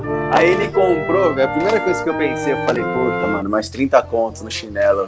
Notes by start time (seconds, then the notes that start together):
0.00 D3 A3 F4 D5
0.70 G3 A#3 G4 E5
1.06 C4
1.37 A#3 D4 A#4 F5
2.06 D#3 D#4 G5
2.41 D4
2.74 F3 C4 A4 F5